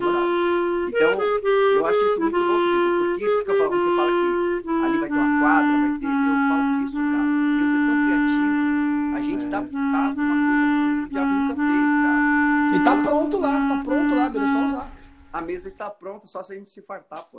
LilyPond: \new Staff \with { instrumentName = "clarinet" } { \time 4/4 \tempo 4 = 130 f'2 ais'8 gis'8 g'4 | gis'8. e'16 f'2 gis'8 g'8 | f'2 e'4 d'4~ | d'4 cis'2 d'4~ |
d'1~ | d'4 cis'4 d'2 | cis'4 d'2.~ | d'4 cis'4 d'4 cis'4 | }